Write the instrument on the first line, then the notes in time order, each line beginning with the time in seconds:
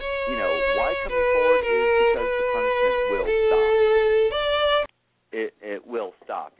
violin
0.00 C#5
1.08 B4
1.62 A#4
2.16 B4
3.26 A4
4.31 D5